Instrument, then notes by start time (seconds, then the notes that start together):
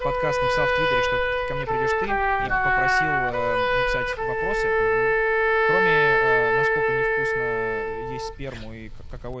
oboe
0.00 B4
1.66 A4
2.07 G4
2.49 F#4
3.32 B4
4.17 A4